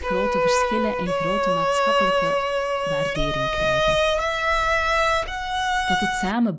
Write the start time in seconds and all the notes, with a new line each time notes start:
0.02 B4
1.06 C#5
3.15 D#5
4.19 E5
5.27 F#5